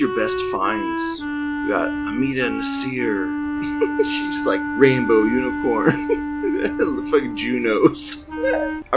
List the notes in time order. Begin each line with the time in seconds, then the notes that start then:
0.00 F#4
0.60 E4
1.17 D4
2.36 C#4
2.93 D4
8.27 D#4